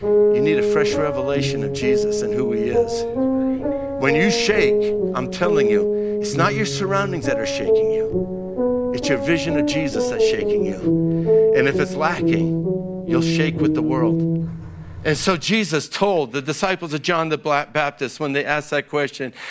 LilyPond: \new Staff \with { instrumentName = "tuba" } { \time 4/4 \tempo 4 = 133 gis2 cis'4 cis4 | gis2 ais4 c'4 | cis'4 ais4 gis4 fis4 | gis2 cis2 |
cis'4 a4 fis4 b4 | cis'4 d'8 cis'8 b8 a8 gis8 fis8 | e4 a4 fis4 e4 | fis4 e4 dis4 e4 | }